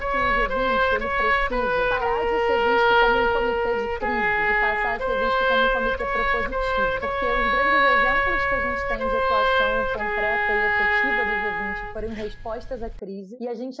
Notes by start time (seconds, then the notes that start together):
0.00 C#5
0.49 C5
1.00 C#5
1.50 B4
2.00 A#4
4.00 G#4
4.99 C5
5.98 C#5
6.51 C5
7.00 C#5
8.99 C5
9.98 G#4